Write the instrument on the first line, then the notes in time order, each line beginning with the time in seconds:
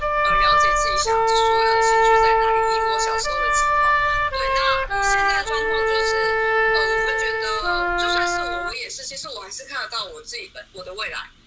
oboe
0.00 D5
1.05 A4
3.23 D5
4.31 C5
4.88 G4
5.45 A4
7.62 F4